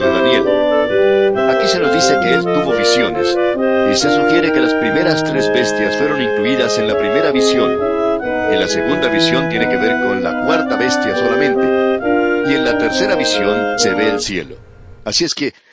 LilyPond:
<<
  \new Staff \with { instrumentName = "clarinet" } { \time 4/4 \tempo 4 = 135 c''4 d''2 e''4 | f''4. dis''8 d''4 c''8 d''8 | dis''4 f''4 g''2 | gis''2~ gis''8 dis''4 e''8~ |
e''8 dis''4 e''4 fis''4 gis''8~ | gis''4. fis''4. f''4 | fis''4 g''4 dis''4 f''4 | g''2 f''2 | }
  \new Staff \with { instrumentName = "clarinet" } { \time 4/4 g'4. a'8 b'4 c''4~ | c''4 ais'8 a'8 ais'4 a'8 b'8 | c''4 ais'2. | c''2.~ c''8 cis''8~ |
cis''8 gis'2 b'4.~ | b'2.~ b'8 c''8 | d''2 c''4 ais'4~ | ais'4 c''2 ais'8 gis'8 | }
  \new Staff \with { instrumentName = "horn" } { \time 4/4 e'4 d'4 g'2 | c'4 f'2. | g'4 f'4 dis'2~ | dis'2 gis'2~ |
gis'4 fis'8 e'4 dis'4 e'8~ | e'4. dis'8 e'8 fis'8 dis'4 | d'4 g'2 f'4 | dis'2. d'4 | }
  \new Staff \with { instrumentName = "tuba" } { \time 4/4 c'4 b4 g4 c'8 ais8 | a8 g8 f4 ais4 f'4 | c'4 d'4 dis'4 dis4 | gis2.~ gis8 cis'8~ |
cis'8 c'4 cis'4 b8 a8 gis8 | fis8 e4 b2 c'8~ | c'4 b4 c'4 d'4 | dis'8 d'8 c'8 ais8 gis4 ais4 | }
>>